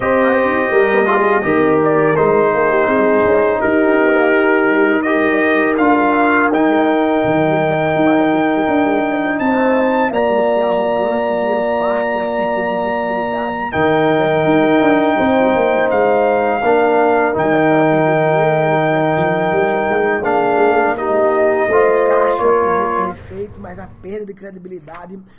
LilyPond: <<
  \new Staff \with { instrumentName = "trumpet" } { \time 4/4 \tempo 4 = 83 dis''2~ dis''8 d''8 c''4~ | c''4 ais'2 dis''4 | f''4 g''2.~ | g''4 a''4 ais''2~ |
ais''2. g''4~ | g''2 f''2 | g''1 | f''4 dis''2 cis''4 | }
  \new Staff \with { instrumentName = "horn" } { \time 4/4 c''4 ais'8 gis'8 ais'4. gis'16 g'16 | gis'4 g'2 ais'4~ | ais'1~ | ais'4 c''4 d''2~ |
d''2. ais'4~ | ais'4 c''2 ais'4~ | ais'1 | gis'4 g'4 c''4 ais'4 | }
  \new Staff \with { instrumentName = "trombone" } { \time 4/4 g'4. f'8 g'4 dis'4~ | dis'2. g'4 | f'4 dis'2.~ | dis'2 f'2~ |
f'2. dis'4~ | dis'2. d'4 | dis'1 | d'4 dis'4 f'2 | }
  \new Staff \with { instrumentName = "tuba" } { \time 4/4 c'4 g4 dis4 gis8 ais8 | c'8 cis'8 dis'2. | d'4 dis'4 dis4 dis'4 | d'4 c'4 ais2~ |
ais2. dis4 | dis'8 d'8 c'8 ais8 gis4 ais4 | dis2~ dis8 f8 g8 gis8 | ais2 a4 ais4 | }
>>